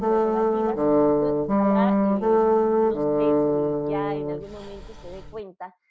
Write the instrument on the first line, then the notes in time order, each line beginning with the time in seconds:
bassoon
0.00 A3
0.75 D3
1.47 G3
2.20 A3
2.93 D3